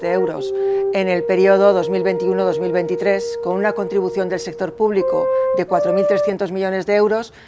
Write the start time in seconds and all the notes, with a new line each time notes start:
0.00 A#4
0.34 G4
0.98 A#4
4.97 C5
5.68 D5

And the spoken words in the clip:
de euros en el periodo 2021-2023, con una contribución del sector público de 4.300 millones de euros